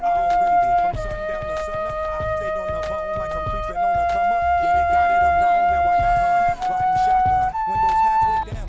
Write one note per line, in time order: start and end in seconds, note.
0.00 0.94 F5
0.94 3.73 D#5
3.73 6.55 F5
6.56 7.50 F#5
7.52 8.43 A5